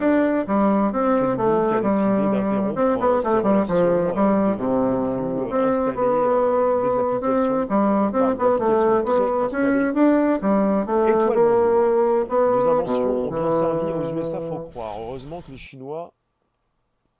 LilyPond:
\new Staff \with { instrumentName = "bassoon" } { \time 4/4 \tempo 4 = 131 d'4 g4 c'4 a4 | g2 c'8 b8 a8 g8 | f4 g4 c2 | c'4 b2~ b8. c'16~ |
c'8. g4 c'8 b8 a4 b16~ | b8. cis'4 d'4 g4 a16~ | a8. ais2 b4~ b16 | b,4 e2. | }